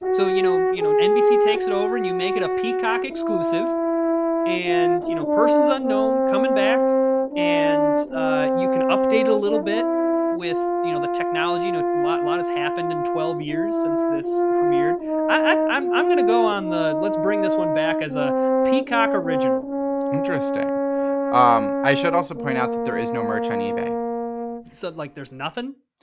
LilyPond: \new Staff \with { instrumentName = "horn" } { \time 4/4 \tempo 4 = 78 fis'4 gis'4 fis'2 | e'2 f'8 e'16 d'8. c'8~ | c'4. d'4 c'4.~ | c'16 d'16 e'4 f'2~ f'8~ |
f'4. e'4 f'4 dis'8~ | dis'8 f'4 dis'2 c'8~ | c'8 cis'8 c'8 cis'2~ cis'8~ | cis'4 ais2. | }